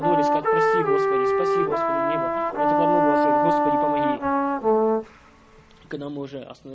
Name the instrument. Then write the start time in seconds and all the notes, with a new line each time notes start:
trombone
0.00 D4
0.44 A4
0.85 G4
1.71 E4
2.54 D4
4.20 C#4
4.61 A3